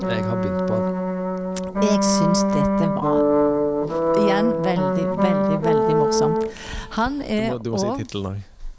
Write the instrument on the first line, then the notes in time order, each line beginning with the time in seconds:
bassoon
0.00 F#3
1.74 G3
3.01 D3
3.87 E3
4.75 F#3
5.15 G3
5.61 A3